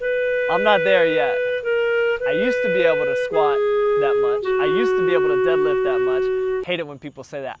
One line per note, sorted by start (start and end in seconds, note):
0.00 1.63 B4
1.63 2.18 A#4
2.19 3.30 B4
3.31 4.42 G#4
4.42 6.64 F#4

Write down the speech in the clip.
I'm not there yet. I used to be able to squat that much. I used to be able to deadlift that much. Hate it when people say that.